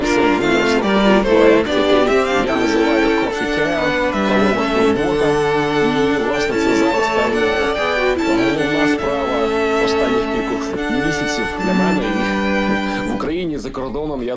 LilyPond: <<
  \new Staff \with { instrumentName = "violin" } { \time 4/4 \tempo 4 = 145 ais'4 f''4 d''4 c''4 | d''4 e''8 f''8 g''2 | fis''2 e''2 | fis''2.~ fis''16 g''8 a''16~ |
a''4.~ a''16 fis''4 g''4 a''16~ | a''16 g''8 fis''4 e''2~ e''16~ | e''2 fis''2 | a''4 g''2. | }
  \new Staff \with { instrumentName = "violin" } { \time 4/4 f'2 ais'4 a'4 | g'2 a'2~ | a'4 b'2 a'4~ | a'1~ |
a'8. cis''4 d''2 a'16~ | a'1~ | a'1~ | a'4 b'2. | }
  \new Staff \with { instrumentName = "viola" } { \time 4/4 d'4 c'4 g'8 f'8 e'4 | d'4 c'8 d'8 e'2 | d'2. cis'4 | d'2.~ d'8. e'16~ |
e'8. a'2 gis'8 fis'8 e'16~ | e'8. d'4 cis'2~ cis'16~ | cis'2 d'2~ | d'1 | }
  \new Staff \with { instrumentName = "cello" } { \time 4/4 ais4 a4 g4 a4 | b4 c'4 cis'2 | d'4 b4 g4 a4 | d2~ d8. d'4 cis'16~ |
cis'8. a4 d'8 cis'8 b4 cis'16~ | cis'8. d'4 a2~ a16~ | a2 d'2 | fis4 g2. | }
>>